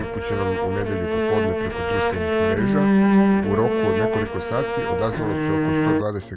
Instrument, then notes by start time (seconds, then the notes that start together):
cello
0.01 A#3
0.85 A3
1.71 A#3
2.14 A3
2.58 G3
3.43 A3
4.26 A#3
5.16 D#3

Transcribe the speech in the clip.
upućenom u nedelju popodne preko društvenih mreža, u roku od nekoliko sati odazvalo se oko 120